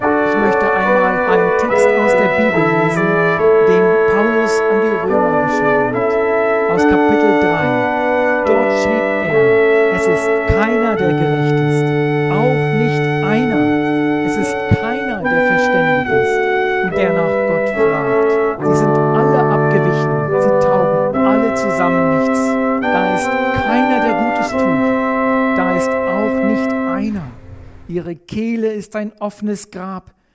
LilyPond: <<
  \new Staff \with { instrumentName = "trumpet" } { \time 4/4 \tempo 4 = 71 d''2 e''4. d''8 | cis''2 d''4 e''4 | fis''2 e''2~ | e''4 fis''2.~ |
fis''2 g''4 fis''4 | e''2 d''2~ | d''4 e''2 g''4~ | g''8 f''8 e''2. | }
  \new Staff \with { instrumentName = "horn" } { \time 4/4 a'4 b'2 a'8 gis'8 | a'2~ a'8 gis'8 a'4~ | a'4 b'2 a'4~ | a'1~ |
a'2 b'4 fis'4 | b'4 a'4 fis'2 | g'1~ | g'1 | }
  \new Staff \with { instrumentName = "trombone" } { \time 4/4 fis'2 b4 e'4~ | e'2 d'4 e'4 | d'2. cis'4~ | cis'4 d'2.~ |
d'1~ | d'4 cis'4 a2 | b4 c'2 d'8 c'8 | d'4 c'2. | }
  \new Staff \with { instrumentName = "tuba" } { \time 4/4 d'8 cis'8 b8 a8 gis8 fis8 e4 | a2 b4 cis'4 | d'4 b4 g4 a4~ | a4 d2. |
d'4 cis'4 b4 a4 | g4 a4 d2 | g4 c'2 b4~ | b4 c'2. | }
>>